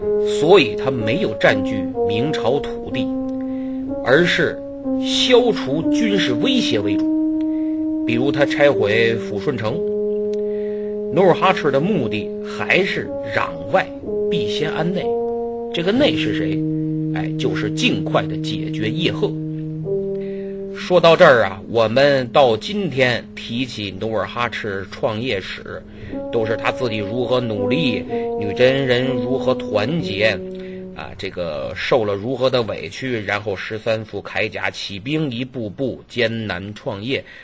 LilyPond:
\new Staff \with { instrumentName = "tuba" } { \time 4/4 \tempo 4 = 62 gis4 cis'8 c'8 ais4 c'4 | cis'4 c'4 d'4 dis'4~ | dis'4 g4 gis2~ | gis4. cis'4 gis4 ais8~ |
ais8 dis2.~ dis8~ | dis8 g4 gis2~ gis8~ | gis2. cis'4~ | cis'8 b8 ais4 b4 fis4 | }